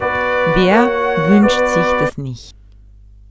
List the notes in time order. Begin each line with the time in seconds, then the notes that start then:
0.00 B3 F#4 B4 D5
0.70 A#3 C#5 F#5
1.42 B3 B4 D5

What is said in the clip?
Wer wünscht sich das nicht?